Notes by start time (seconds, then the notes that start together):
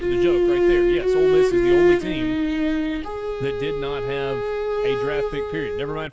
0.00 F4
1.00 F#4
1.51 F4
2.01 D#4
3.04 G#4